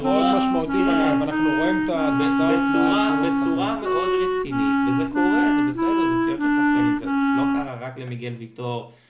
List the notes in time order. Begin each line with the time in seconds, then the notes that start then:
0.00 C4
0.65 C#4
1.27 D#4
1.92 C#4
3.82 F#4
4.46 C#4
5.11 D4
5.74 E4
6.36 D4
7.01 C#4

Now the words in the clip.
מאוד משמעותי, כן. ואנחנו רואים את התוצאות בצורה, לא בצורה מאוד רצינית, וזה קורה, זה בסדר, זה פציעות של שחקנים, זה לא קרה רק למיגל ויטור,